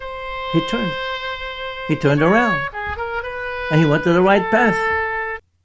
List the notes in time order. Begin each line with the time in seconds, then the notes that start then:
0.00 C5
2.16 C#5
2.72 G#4
2.96 A#4
3.23 B4
4.32 A4